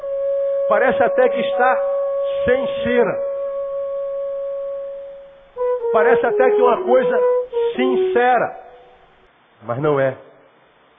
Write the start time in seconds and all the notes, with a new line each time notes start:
0.00 C#5
5.56 B4
5.80 A#4
6.25 G#4
6.77 F#4
6.99 B4
7.52 A#4
7.75 F#4